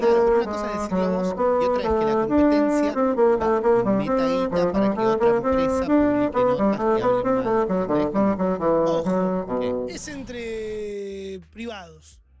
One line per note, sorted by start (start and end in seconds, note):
0.00 0.43 A#3
0.43 0.89 G#3
0.90 1.35 F#3
1.36 1.81 B3
1.82 2.27 A3
2.27 2.94 D4
2.94 3.15 C4
3.15 3.38 A#3
3.38 3.61 A3
3.62 3.84 A#3
3.84 4.05 G3
4.05 4.50 C4
4.50 4.72 F3
4.72 4.95 G3
4.95 5.17 A3
5.19 5.41 A#3
5.42 5.86 C4
5.86 6.31 D4
6.33 6.55 B3
6.57 6.76 G3
6.76 6.99 A3
7.00 7.23 B3
7.23 7.43 C4
7.43 7.66 A3
7.68 7.87 F#3
7.87 8.10 D3
8.13 8.36 G3
8.37 8.58 F#3
8.58 9.03 E3
9.04 9.46 F#3
9.46 9.91 B2